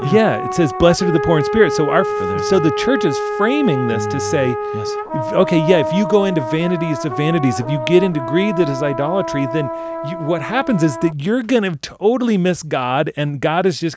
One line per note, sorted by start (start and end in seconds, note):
0.00 0.99 F#4
0.99 5.06 G#4
5.08 6.59 D#4
6.59 7.10 E4
7.10 7.60 F#4
7.64 8.11 D#4
8.11 11.13 E4